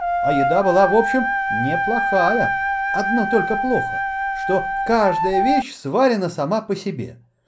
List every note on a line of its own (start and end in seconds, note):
0.00 0.61 F5
0.61 4.98 G5
4.99 5.30 A5
5.32 5.62 G5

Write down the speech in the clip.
А еда была, в общем, неплохая. Одно только плохо, что каждая вещь сварена сама по себе.